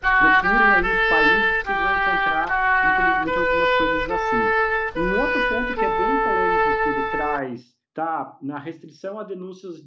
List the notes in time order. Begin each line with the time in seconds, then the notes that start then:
0.03 F#4
0.43 G4
0.82 A4
1.64 G4
2.48 F#4
3.26 B4
4.09 A4
4.95 B4
5.76 A4